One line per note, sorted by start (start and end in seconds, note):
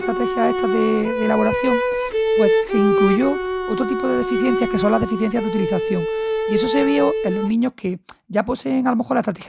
0.00 1.03 F#4
1.03 2.10 B4
2.12 2.65 A4
2.69 3.19 G4
3.19 5.34 F#4
5.35 7.49 A4